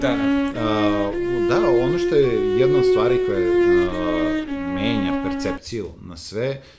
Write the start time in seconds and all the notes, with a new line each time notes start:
0.00 C#4
0.54 D#4
1.12 F4
2.22 F#4
3.33 F4
3.90 D#4
4.46 C#4